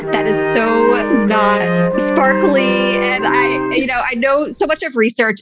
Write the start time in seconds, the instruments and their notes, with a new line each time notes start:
0.00 cello D#3, clarinet D#4, horn G4
0.06 trumpet D#5
0.64 cello G#3, horn G#4, trumpet C5
0.95 horn A#4, trumpet D5
1.28 cello G3, clarinet G#4, horn C5, trumpet D#5
1.61 cello F3
1.91 cello G3, clarinet D4, trumpet D5
2.22 clarinet D#4, trumpet C5
2.53 clarinet F4, horn B4, trumpet D5
3.14 cello C3, clarinet D#4, horn G4, trumpet C5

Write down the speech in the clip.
That is so not sparkly and i you know i know so much of research